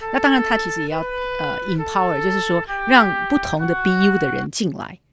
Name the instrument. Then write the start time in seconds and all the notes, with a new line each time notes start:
oboe
0.00 A4
0.90 B4
1.78 A4
2.67 G4
3.58 F#4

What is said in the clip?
那当然，他其实也要 呃 empower，就是说让不同的 BU 的人进来。